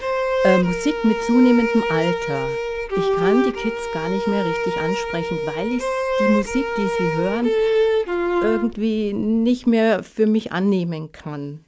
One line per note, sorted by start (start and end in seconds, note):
0.00 0.63 C5
0.63 2.89 A#4
2.89 3.53 G4
3.54 5.79 A#4
5.79 6.44 C5
6.45 7.42 A#4
7.43 8.06 A4
8.06 8.71 F4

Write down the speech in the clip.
äh, Musik mit zunehmendem Alter. Ich kann die Kids gar nicht mehr richtig ansprechen, weil ich die Musik, die sie hören, irgendwie nicht mehr für mich annehmen kann.